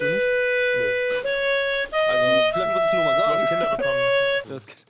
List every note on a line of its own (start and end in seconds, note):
0.00 1.24 B4
1.24 1.87 C#5
1.91 2.52 D#5
2.52 3.79 E5
3.79 4.42 C#5